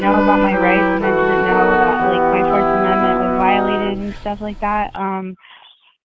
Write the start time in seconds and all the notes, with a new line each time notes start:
0.00 G3 D4 B4
0.49 F#3 E4 G4
0.98 E3 F#4 A4
1.46 D#3 B3
1.97 E3 G4
2.48 E4
2.97 B2 F#4
3.44 D#4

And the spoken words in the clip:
know about my rights and i didn't know that like my fourth amendment was violated and stuff like that. Um